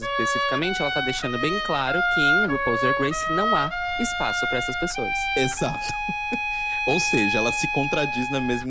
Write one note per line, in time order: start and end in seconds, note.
0.01 0.61 C#5
0.61 1.22 F#5
1.22 1.84 D#5
1.86 2.47 F5
2.47 3.09 C#5
3.09 3.70 D#5
3.70 4.93 F5
4.93 5.55 G5
5.56 8.65 G#5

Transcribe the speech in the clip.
especificamente, ela tá deixando bem claro que em RuPaul's Drag Race não há espaço para essas pessoas. Exato. Ou seja, ela se contradiz na mesma